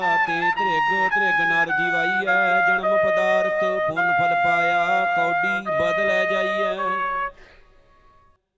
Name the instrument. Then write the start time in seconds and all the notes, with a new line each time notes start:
trumpet
0.00 A5
0.27 G#5
0.40 A5
0.56 A#5
1.10 G#5
1.67 F#5
2.26 F5
2.82 D#5
3.95 F5
5.65 D#5
6.76 C#5